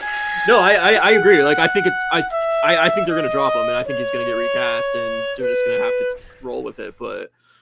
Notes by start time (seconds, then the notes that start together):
0.00 G#5
0.77 F#5
2.30 E5
3.08 D#5
3.85 C#5
5.39 B4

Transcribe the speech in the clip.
no, I, I I agree. Like I think it's I I, I think they're gonna drop him, and I think he's gonna get recast, and they're just gonna have to t- roll with it. But